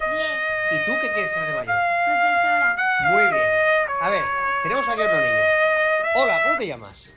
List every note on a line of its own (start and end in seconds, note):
0.00 1.65 D#5
1.67 2.77 F5
2.77 3.04 F#5
3.04 3.31 F5
3.31 3.86 D#5
3.87 4.97 C#5
4.97 6.03 D#5
6.03 6.58 E5